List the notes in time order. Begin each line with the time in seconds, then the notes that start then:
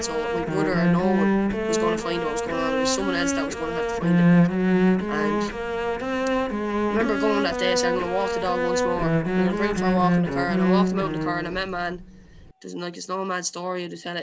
0.00 A#3
0.47 D#3
0.73 F3
1.00 G3
1.52 A3
1.99 A#3
2.51 C4
3.00 C#4
3.52 A#3
4.01 F3
4.49 F#3
5.00 G#3
5.50 A#3
6.00 C4
6.50 G#3
7.02 C#4
7.49 B3
8.02 A#3
8.46 B3
9.01 E3
9.25 F#3
9.50 G#3
9.75 F#3
10.01 F3
10.28 C#3
10.47 F#3
11.01 D#3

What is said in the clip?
So my brother or no one was going to find what was going on. It was someone else that was going to have to find it. Like, and I remember going that day. I said, I'm going to walk the dog once more. I'm going to bring him for a walk in the car. And I walked him out in the car and I met a man. There's like, it's no mad story to tell it.